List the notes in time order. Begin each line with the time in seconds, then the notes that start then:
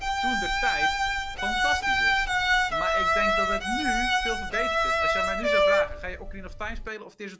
0.00 G5
1.37 F#5
1.81 G5
2.26 F#5
2.71 E5
3.60 F#5
4.52 E5
5.43 D5